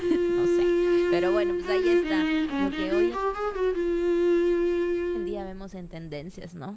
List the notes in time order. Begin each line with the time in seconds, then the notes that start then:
0.00 F4
1.64 F#4
1.83 F4
2.03 D#4
2.49 C#4
2.72 D#4
2.89 F4
3.13 G4
3.35 G#4
3.55 F#4
3.74 F4